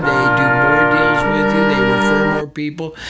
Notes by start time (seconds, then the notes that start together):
0.00 A#2 D4 F4 A#4
1.22 G3 A#4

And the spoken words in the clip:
They do more deals with you. They refer more people.